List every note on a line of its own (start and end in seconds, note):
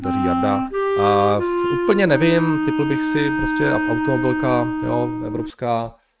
0.00 0.69 C4
0.70 1.36 G4
1.36 2.05 F4
2.05 5.50 D#4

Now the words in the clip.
daří Jarda. A v, úplně nevím, typl bych si prostě automobilka, jo, evropská,